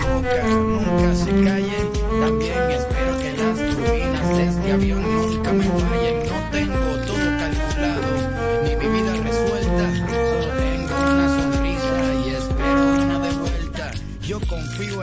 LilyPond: \new Staff \with { instrumentName = "double bass" } { \time 4/4 \tempo 4 = 143 c'8 b8 a4 f4 g4 | gis4 a4 b4 c'4 | a8 d'8 ais8 c'8 f4 g4 | a4 g8 f8 ais4 dis'8 d'8 |
c'4 d'4 dis'8 d'8 c'4 | ais4 a4 ais4 f4 | ais4 c'4 cis'2 | c'2 cis'2 | }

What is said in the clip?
boca nunca se calle. También espero que las turbinas de este avión nunca me fallen. No tengo todo calculado, ni mi vida resuelta. Solo tengo una sonrisa y espero una de vuelta. Yo confío